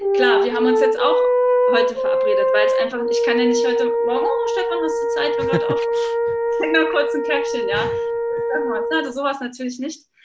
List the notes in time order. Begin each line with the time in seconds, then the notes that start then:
0.00 G4
0.49 A4
0.96 B4
1.95 C5
2.94 A#4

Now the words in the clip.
Klar, wir haben uns jetzt auch heute verabredet, weil es einfach, ich kann ja nicht heute Morgen, oh Stefan, hast du Zeit, wir gerade auf. Ich trinke noch kurz ein Käffchen, ja hatte sowas natürlich nicht.